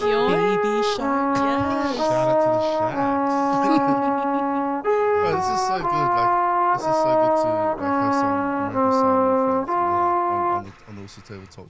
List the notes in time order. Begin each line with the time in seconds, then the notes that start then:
0.00 G#4
0.98 C#4
1.97 D#4
2.92 C#4
4.84 G#4
5.32 F#4
5.82 F4
6.80 D#4
7.77 C#4
8.71 C4
9.66 F4